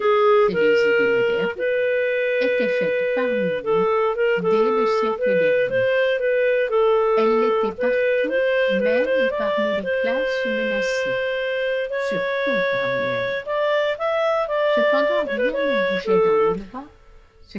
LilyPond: \new Staff \with { instrumentName = "clarinet" } { \time 4/4 \tempo 4 = 116 gis'4 ais'2 b'4~ | b'2. a'4 | ais'8 a'4. b'4 c''4 | b'4 a'2 b'4 |
c''4 b'8 c''8 d''4 c''4~ | c''2. cis''4~ | cis''2 d''4 e''4 | d''4. cis''16 b'16 cis''4 a'4 | }